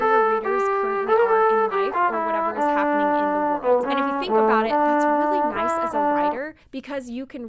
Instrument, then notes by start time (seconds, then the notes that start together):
trombone
0.00 A4
0.44 G4
1.07 A4
1.16 A#4
1.27 A4
1.70 G4
1.94 F4
2.12 E4
2.55 D4
3.62 B3
3.84 C#4
4.27 A3
4.68 D4
5.55 E4
5.92 D4